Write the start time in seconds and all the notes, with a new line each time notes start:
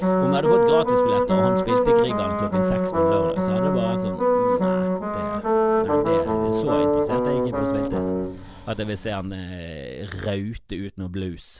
0.00 F#3
0.43 A#3
0.84 B3
1.28 F#3
1.67 B3
1.84 A#3
2.08 G#3
2.51 F#3
2.91 E3
3.34 F#3
4.17 B3
4.59 F#3
4.99 G#3
5.42 A3
5.87 D3
6.03 E3
6.23 A2
6.65 D3
7.07 B2
7.51 C#3
7.90 F#2